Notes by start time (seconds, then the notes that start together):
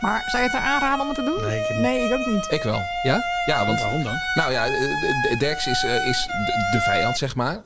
0.00 F#5
0.92 D#5
2.73 F5
4.05 F#5
4.51 G#5
5.43 F#5
6.28 F5